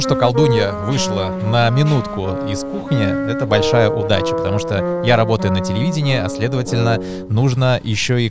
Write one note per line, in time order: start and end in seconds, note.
0.00 0.32 C4
0.33 0.65 A#3
0.65 0.94 G#3
0.94 1.57 F#3
1.59 2.20 G#3
2.20 2.84 C#3
2.84 3.47 C#4
3.48 4.11 D#3
4.11 4.74 E3
4.74 5.37 F3
5.37 5.99 F#3
5.99 6.62 C#3
6.65 7.28 F#2